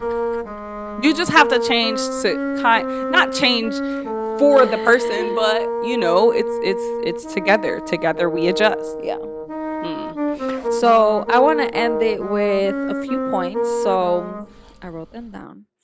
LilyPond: \new Staff \with { instrumentName = "bassoon" } { \time 4/4 \tempo 4 = 133 ais4 gis2 ais4 | c'4 cis'4 c'2 | cis'4 a2 ais4~ | ais1 |
dis'2 dis2~ | dis4 dis'4. d'8 c'8 ais8 | gis4 ais4 dis4 gis4 | cis'4 c'4 ais4 gis4 | }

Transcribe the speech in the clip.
you just have to change to kind not change for the person but you know it's it's it's together together we adjust Yeah. mm. So I want to end it with a few points. So I wrote them down.